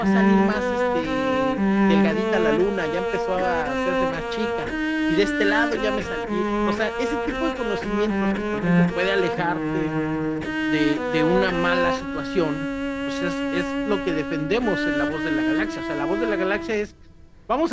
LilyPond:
\new Staff \with { instrumentName = "cello" } { \time 4/4 \tempo 4 = 115 g4 b4 c'4 g4 | a4 ais4. b8 c'4 | ais4 dis'4 d'4 c'8 ais8 | gis4 ais4 c'8 ais8 gis8 g8 |
gis8 f8 ais4 dis2 | dis'4 b4 c'4 cis'4~ | cis'1 | d'4 dis'4 e'2 | }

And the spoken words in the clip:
a salir más este, delgadita la luna, ya empezó a hacerse más chica, y de este lado ya me salí, o sea, ese tipo de conocimientos por ejemplo, puede alejarte de, de una mala situación, pues es, es lo que defendemos en la voz de la galaxia, o sea, la voz de la galaxia es vamos